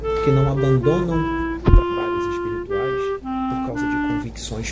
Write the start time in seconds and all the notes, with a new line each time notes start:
0.00 A4
0.54 G4
0.80 F4
1.07 E4
1.61 F4
2.66 G4
3.20 C4
3.71 D4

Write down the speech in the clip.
que não abandonam trabalhos espirituais por causa de convicções